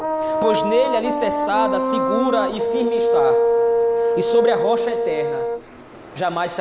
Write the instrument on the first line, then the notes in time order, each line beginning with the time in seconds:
trombone
0.00 D#4
1.02 D4
1.50 C4
2.55 A#3